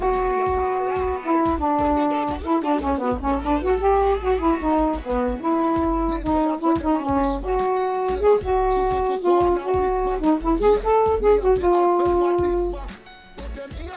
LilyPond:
\new Staff \with { instrumentName = "saxophone" } { \time 4/4 \tempo 4 = 150 fis'2. e'4 | d'2 e'8 d'8 cis'8 b8 | cis'8 d'8 fis'8 g'4 fis'8 e'8 dis'8~ | dis'8 b4 e'2 dis'8~ |
dis'8 e'8 dis'8 cis'4 fis'4.~ | fis'8 gis'8 fis'2 f'4 | fis'4. dis'8 e'8 gis'8 a'4 | gis'8 fis'8 f'2. | }